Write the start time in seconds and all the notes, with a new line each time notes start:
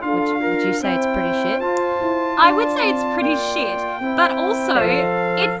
0.00 D4 F4 A4 F5
0.39 F4 A#4
0.80 C4 E4 C5 G5
1.60 F4 A5
2.00 E4
2.41 D4 D5
2.81 C4
3.20 A#3 G5
3.99 C4 E4 C5
4.79 F3 A4 F5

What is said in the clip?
would you, would you say it's pretty shit? I would say it's pretty shit, but also There we go. it